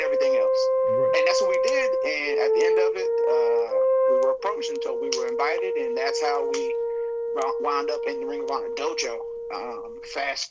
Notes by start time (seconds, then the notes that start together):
0.00 C5
2.23 A4
2.96 A#4
3.67 C5
4.39 A#4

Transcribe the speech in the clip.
everything else. Right. and that's what we did. And at the end of it uh, we were approached until we were invited. And that's how we wound up in the ring of honor dojo. Um, fast